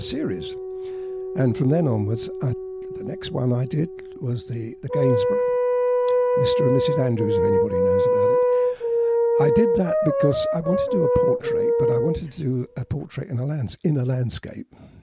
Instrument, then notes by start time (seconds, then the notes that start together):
horn
0.00 F#4
4.88 B4
7.16 A#4
7.69 B4
8.80 A#4
9.83 D#5
10.07 C#5
10.31 D#5
10.62 C#5
10.88 B4
11.43 A#4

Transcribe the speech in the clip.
series. And from then onwards, I, the next one I did was the, the Gainsborough, Mr. and Mrs. Andrews, if anybody knows about it. I did that because I wanted to do a portrait, but I wanted to do a portrait in a, lands- in a landscape.